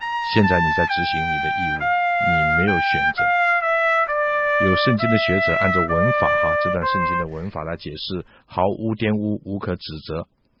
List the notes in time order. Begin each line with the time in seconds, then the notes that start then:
0.00 A#5
0.43 A5
0.88 G5
1.80 F5
2.67 G5
3.17 F5
3.61 E5
4.07 D5
4.98 E5
5.88 D5
6.82 C5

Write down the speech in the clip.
现在你在执行你的义务，你没有选择。有圣经的学者按照文法哈，这段圣经的文法来解释，毫无玷污，无可指责，